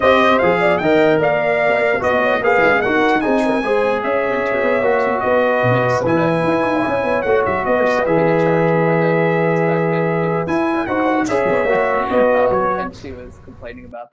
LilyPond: <<
  \new Staff \with { instrumentName = "trumpet" } { \time 4/4 \tempo 4 = 149 dis''4 f''4 g''4 f''4~ | f''4 dis''4 f''4 fis''4 | gis''2 e''2~ | e''4 dis''2 gis''4~ |
gis''2 fis''8 e''8 dis''4 | e''1~ | e''2 gis''4 fis''4 | e''2 dis''4 cis''4 | }
  \new Staff \with { instrumentName = "horn" } { \time 4/4 c''4. d''8 dis''4 d''4~ | d''4 dis''8 cis''8 b'4 ais'4 | gis'8 ais'8 c''4 cis''2~ | cis''4 b'2.~ |
b'4 cis''2 b'4~ | b'1~ | b'2. c''4 | cis''2 b'2 | }
  \new Staff \with { instrumentName = "trombone" } { \time 4/4 g'4 gis'4 ais'2~ | ais'4 fis'4 gis'4 fis'4 | dis'4 gis'2. | fis'2. e'4~ |
e'2 fis'2 | gis'1~ | gis'2 e'4 fis'4 | gis'4 fis'2. | }
  \new Staff \with { instrumentName = "tuba" } { \time 4/4 c'4 f4 dis4 ais4~ | ais4 b4 ais8 gis8 dis'4 | c'4 gis4 cis'4. b8 | ais4 b4 b,4 e4 |
e'8 dis'8 cis'8 b8 a8 fis8 b4 | e1~ | e2 e'4 dis'4 | cis'8 b8 ais4 b4 fis4 | }
>>